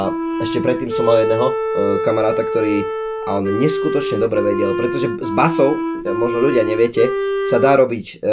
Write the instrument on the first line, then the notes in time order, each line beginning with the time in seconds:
clarinet
0.00 E4
0.87 A4
3.42 G4
4.32 F4
5.19 E4
6.03 F4
6.94 G4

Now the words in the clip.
ešte predtým som mal jedného e, kamaráta, ktorý a on neskutočne dobre vedel, pretože s basou, e, možno ľudia neviete, sa dá robiť